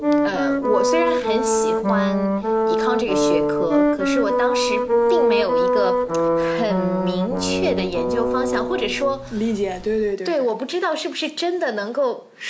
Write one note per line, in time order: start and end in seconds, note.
0.00 0.30 D4
0.32 0.61 C#4
0.61 1.21 B3
1.22 1.82 A3
1.82 2.41 G3
2.41 3.02 A3
3.06 3.67 D3
3.68 3.97 D4
3.97 4.26 C#4
4.26 4.87 B3
4.87 5.46 A#3
5.46 6.06 B3
6.07 6.67 E3
6.67 7.28 F#3
7.29 7.90 F#2
7.93 9.14 B2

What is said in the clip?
呃，我虽然很喜欢。以康这个学科，可是我当时并没有一个很明确的研究方向，或者说理解，对对对，对，我不知道是不是真的能够